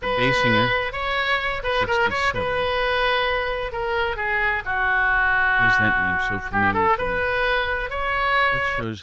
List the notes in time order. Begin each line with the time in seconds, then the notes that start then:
0.01 B4
0.92 C#5
1.63 B4
1.87 A#4
2.10 C#5
2.33 B4
3.71 A#4
4.16 G#4
4.65 F#4
6.52 G4
6.73 A4
6.98 B4
7.89 C#5